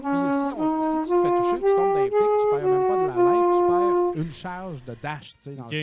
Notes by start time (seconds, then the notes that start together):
0.00 C#4
0.54 D#4
1.06 F4
1.58 G4
2.08 G#4
2.58 F#4
3.11 F4